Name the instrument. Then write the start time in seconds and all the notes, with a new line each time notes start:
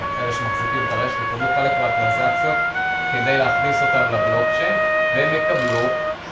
trumpet
0.00 C#5
1.39 F5
2.74 F#5
3.43 F5
4.11 D#5